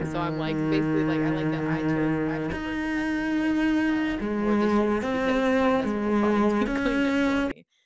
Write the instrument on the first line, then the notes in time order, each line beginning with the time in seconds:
cello
0.00 D#3
2.52 D#4
4.20 G#3
5.02 C4
5.84 G#3
6.66 C#4